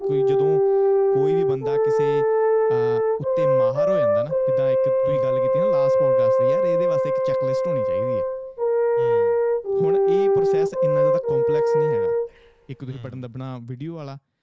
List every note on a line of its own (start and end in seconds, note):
0.00 1.61 G4
1.61 3.21 A4
3.22 3.74 C5
3.74 4.27 D5
4.29 8.57 C5
8.57 9.64 A#4
9.64 10.71 G4
10.72 11.23 C5
11.23 12.30 A#4